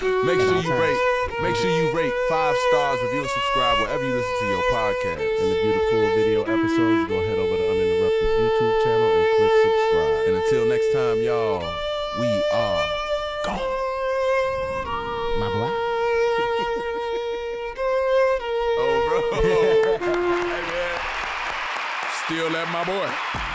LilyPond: \new Staff \with { instrumentName = "violin" } { \time 4/4 \tempo 4 = 93 fis'4 b'4 ais'4 b'4~ | b'4 cis''4 b'2 | a'2 e'4 a'4~ | a'1~ |
a'2 d''2~ | d''4 c''2 ais'4~ | ais'2.~ ais'8 c''8~ | c''8 ais'4. a'4 f'4 | }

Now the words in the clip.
Make At sure you times. rate. Make sure you rate five stars, review and subscribe wherever you listen to your podcast. And to view the full video episodes, you're going to head over to Uninterrupted's YouTube channel and click subscribe. and until next time, y'all, we are gone. My boy. Oh, bro. hey, man. Still at my boy.